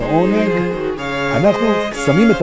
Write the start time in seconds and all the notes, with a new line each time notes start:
0.00 G#3 D#4 G#4 C5
0.28 F#3
0.46 F3 F4
0.73 D#3 F#4
0.96 C#3 G#4 C#5 F5
1.42 G#3 C5 D#5
1.93 C#4 C#5 F5
2.30 C5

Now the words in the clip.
העונג, אנחנו שמים את